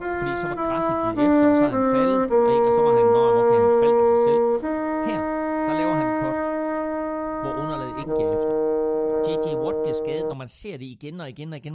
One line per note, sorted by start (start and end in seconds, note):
0.00 0.56 F4
0.56 1.13 E4
1.15 1.70 D4
1.70 2.28 C4
2.29 4.59 A#3
4.61 8.06 D#4
8.06 10.33 D#3